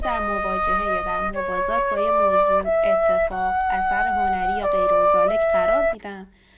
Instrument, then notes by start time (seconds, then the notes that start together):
flute
0.01 D#5
1.33 C#5
1.96 D5
2.64 E5
3.30 F#5
4.62 D5
5.27 E5